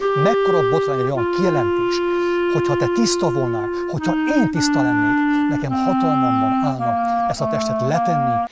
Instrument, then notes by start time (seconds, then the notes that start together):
clarinet
0.00 G4
1.14 F4
3.97 D#4
4.52 D4
5.66 C4
6.77 A#3
7.36 A3
7.92 A#3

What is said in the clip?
Mekkora botrány egy olyan kijelentés, hogyha te tiszta volnál, hogyha én tiszta lennék, nekem hatalmamban állna ezt a testet letenni,